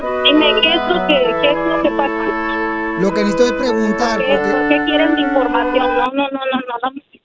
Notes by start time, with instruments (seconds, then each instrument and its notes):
0.00 bassoon B3, clarinet F#4, oboe B4, flute D#5
0.34 bassoon A3
0.62 bassoon G#3, clarinet B3, flute E5
0.92 bassoon F#3
1.21 bassoon E3, clarinet E4, oboe A4
1.53 oboe G#4, flute D5
1.83 bassoon A3, oboe A4, flute C#5
3.04 bassoon G#3, flute B4, oboe B4
3.64 bassoon A3, oboe A4, flute C#5
4.24 bassoon D3, clarinet D4, flute F#5
4.87 bassoon D4
5.19 bassoon C#4
5.49 bassoon B3, oboe B4
5.78 flute G5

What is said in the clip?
Dime, ¿qué es lo que, qué es lo que pasa? Lo que necesito es preguntar, ¿Qué- porque, ¿Por qué quieres mi información? No, no, no, no, no, no.